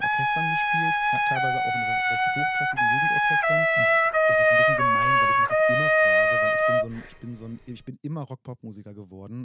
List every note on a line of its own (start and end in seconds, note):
0.00 1.35 G#5
1.35 2.73 F#5
2.76 3.42 G#5
3.42 4.11 E5
4.13 4.78 D#5
4.78 5.47 C#5
5.49 6.87 D#5